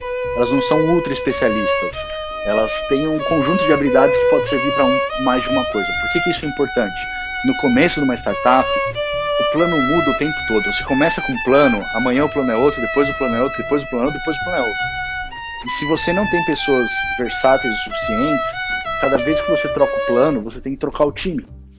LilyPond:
\new Staff \with { instrumentName = "violin" } { \time 4/4 \tempo 4 = 94 b'2 cis''4 dis''4~ | dis''4 cis''4 b'4 cis''4 | dis''4 f''4 fis''2~ | fis''4 cis''4 d''4 e''4 |
fis''4 a''8 g''16 a''16 g''8 fis''8 e''4~ | e''2 fis''2 | ais''8 b''8 a''4 g''4 fis''4 | e''4 fis''8 e''8 d''4 cis''4 | }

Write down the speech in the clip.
elas não são ultra especialistas. Elas têm um conjunto de habilidades que pode servir para um, mais de uma coisa. Por que, que isso é importante? No começo de uma startup, o plano muda o tempo todo. Você começa com um plano, amanhã o plano é outro, depois o plano é outro, depois o plano é outro, depois o plano é outro. E se você não tem pessoas versáteis o suficientes, cada vez que você troca o plano, você tem que trocar o time.